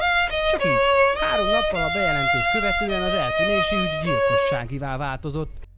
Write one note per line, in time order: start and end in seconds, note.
0.00 0.29 F5
0.30 0.58 D#5
0.59 1.15 C#5
1.15 1.73 D#5
1.75 2.88 F5
2.88 4.04 D#5
4.05 4.62 C#5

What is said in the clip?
Csak így, három nappal a bejelentés követően az eltűnési ügy gyilkosságivá változott,